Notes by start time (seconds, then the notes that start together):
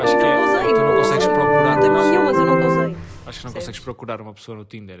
0.00 A#3 D4 F4 D5
0.34 G4
0.60 A3 E4 A4 C#5
0.89 G3
1.16 F#3 D4 D5
1.46 D3
1.75 G3 G4 B4
2.32 E3 C4 C5